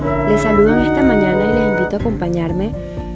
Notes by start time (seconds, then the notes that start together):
0.00 C#4 E4 A#4 E5
0.31 G#4
0.66 D#4 F#4 F#5
1.30 G#3 B4